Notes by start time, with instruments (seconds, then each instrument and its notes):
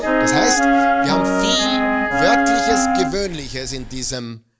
0.00 bassoon C4, clarinet D#4, oboe G#4, flute D#5
0.30 flute F#5
0.55 clarinet C#4, bassoon C#4, flute F5
1.07 bassoon F#3, oboe A#4, flute D#5
1.57 bassoon G#3, clarinet C4, oboe G#4
2.07 bassoon C#3, clarinet C#4, flute F5
2.64 clarinet C4